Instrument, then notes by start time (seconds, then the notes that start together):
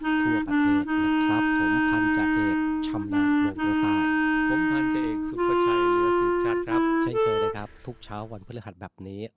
clarinet
0.00 D#4
0.46 D4
0.84 D#4
3.08 D4
3.55 D#4
5.35 F4
6.66 E4
7.10 A4